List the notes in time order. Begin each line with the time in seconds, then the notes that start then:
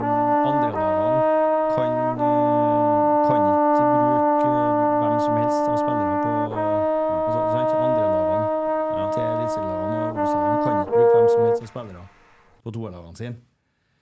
0.00 D4
0.74 D#4
2.16 D4
6.54 D#4
10.14 D4
10.88 A#3